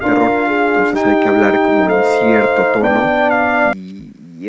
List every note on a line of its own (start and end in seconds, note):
0.00 0.95 D4
0.00 0.94 F4
0.00 0.47 A#4
0.00 0.94 F5
0.47 0.91 G#4
0.91 2.79 D#4
0.91 1.85 D#4
0.91 1.85 G4
0.91 1.88 G5
1.85 2.79 A3
1.85 2.82 C5
1.85 2.82 F5
2.79 3.73 B3
2.79 3.73 D4
2.79 3.73 D5
2.79 3.30 G5
3.30 3.73 F5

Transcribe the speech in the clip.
terror, entonces hay que hablar como en cierto tono, y,